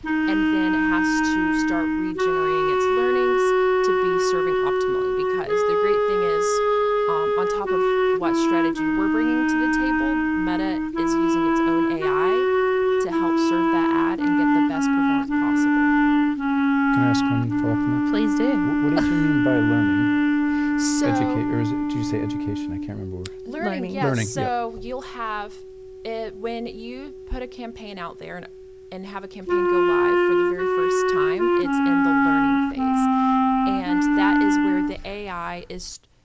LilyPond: \new Staff \with { instrumentName = "clarinet" } { \time 4/4 \tempo 4 = 55 dis'2 fis'2~ | fis'4 gis'2 fis'8 e'8 | dis'2 e'4 fis'4 | e'4 d'8 cis'8 d'4 cis'4 |
d'1~ | d'4 fis'2.~ | fis'2. f'4 | fis'8. f'16 cis'4 c'4 d'4 | }